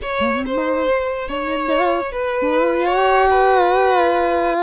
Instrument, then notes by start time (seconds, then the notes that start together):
violin
0.02 C#5
0.46 C5
1.28 C#5
2.12 B4
2.85 C#5
3.29 B4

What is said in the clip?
爸妈当年的模样。